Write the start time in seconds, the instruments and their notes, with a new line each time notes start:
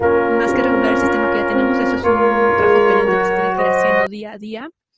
0.00 tuba A#3, trombone C#4, horn F4, trumpet A#4
0.52 tuba C4
1.01 tuba C#4
1.51 tuba C4
2.02 tuba A#3, trombone F4, horn A#4, trumpet C#5
2.58 tuba G#3
3.05 tuba F#3, trombone F#4
3.56 horn C5, trumpet D#5